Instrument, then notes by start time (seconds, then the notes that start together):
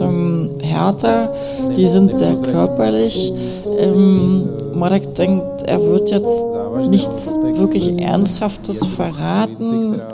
tuba
0.00 C#3
1.06 C#4
1.57 C4
1.83 A#3
2.11 C4
2.61 C#4
3.14 F#3
3.63 G#3
4.16 C#3
5.18 C#4
5.71 G#3
6.23 A#3
6.73 C4
6.99 C#4
7.26 D#4
7.79 F3